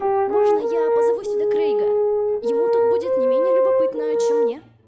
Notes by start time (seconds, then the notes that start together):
0.00 G4
0.29 G#4
0.60 A#4
1.22 G#4
2.42 A#4
3.01 C5
3.94 A#4